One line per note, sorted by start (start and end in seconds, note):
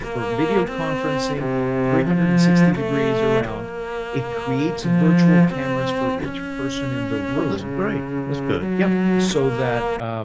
0.02 0.67 A#3
0.67 1.36 C4
1.39 2.05 C3
2.05 2.74 F3
2.75 3.44 A3
3.45 4.82 A#3
4.83 5.50 F3
5.50 6.19 C4
6.24 7.60 C#4
7.60 8.61 C#3
8.61 9.29 F#3
9.31 10.00 A#3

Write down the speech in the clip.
for video conferencing, 360 degrees around. It creates virtual cameras for each person in the room. Oh, that's great. That's good. Yep. So that uh,